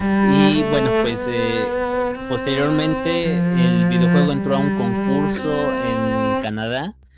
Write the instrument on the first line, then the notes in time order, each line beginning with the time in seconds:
cello
0.00 G3
0.54 A3
1.08 B3
2.15 C4
3.23 F3
4.29 G3
5.37 C4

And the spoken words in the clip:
Y bueno, pues eh, posteriormente el videojuego entró a un concurso en Canadá,